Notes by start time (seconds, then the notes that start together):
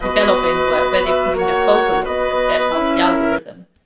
0.00 B2 F#4 B4 D#5
0.68 B3
1.02 E5
1.34 A#3 C#5 F#5
2.04 B3 B4 D#5
2.71 C#4 E4 E5
3.10 A#4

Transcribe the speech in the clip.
developing where, where they're putting their focus because that helps the algorithm